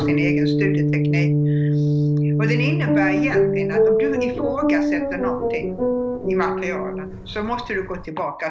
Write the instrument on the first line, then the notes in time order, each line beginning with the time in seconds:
tuba
0.00 D3
2.86 D4
3.32 G3
3.73 A3
4.14 B3
4.39 C#4
4.59 D4
4.98 C#4
5.18 B3
5.40 A#3
5.61 F#3
5.78 B3
6.24 F#3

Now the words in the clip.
sin egen studieteknik. Och den innebär egentligen att om du ifrågasätter någonting i materialen så måste du gå tillbaka